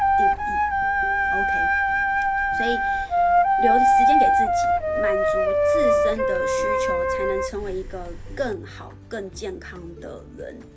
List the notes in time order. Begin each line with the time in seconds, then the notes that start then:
0.00 G5
0.37 G#5
0.70 G5
3.09 F5
3.43 G5
4.45 F5
4.80 D#5
5.46 D5
6.17 C5